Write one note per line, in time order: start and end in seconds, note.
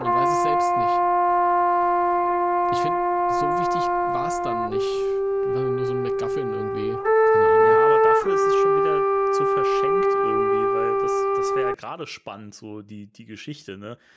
0.00 4.70 F4
4.70 7.04 G4
7.04 8.22 A4
8.23 11.74 G4